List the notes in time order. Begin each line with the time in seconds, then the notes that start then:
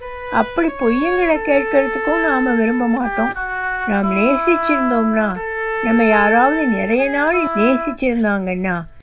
0.00 B4
0.67 C#5
1.33 A4
3.01 G4
3.34 F#4
4.01 E4
5.35 A4
6.97 G#4
7.31 E4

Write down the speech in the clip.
அப்படி பொய்யங்களை கேட்கறதுக்கும் நாம் விரும்ப மாட்டோம். நாம் நேசிச்சிருந்தோம்னா நம்ம யாராவது நிறைய நாள் நேசிச்சிருந்தாங்கன்னா